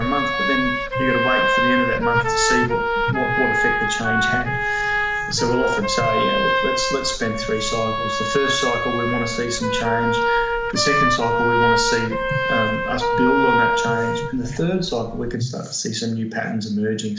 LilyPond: \new Staff \with { instrumentName = "oboe" } { \time 4/4 \tempo 4 = 134 cis''2 c''2~ | c''8 ais'8 a'4 ais'4 gis'4~ | gis'4 fis'4 gis'2 | ais'4 c''2. |
cis''1~ | cis''4. b'8 ais'2 | d''4 ais'2 c''4~ | c''4 ais'2. | }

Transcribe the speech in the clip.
a month, but then you've got to wait for the end of that month to see what, what, what effect the change had. So we'll often say, yeah, look, let's let's spend three cycles. The first cycle we want to see some change. The second cycle we want to see um, us build on that change, and the third cycle we can start to see some new patterns emerging.